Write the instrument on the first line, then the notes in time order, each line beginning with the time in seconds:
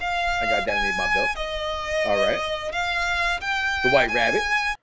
violin
0.00 F5
0.67 G#5
1.35 D#5
2.72 F5
3.40 G5
4.07 G#5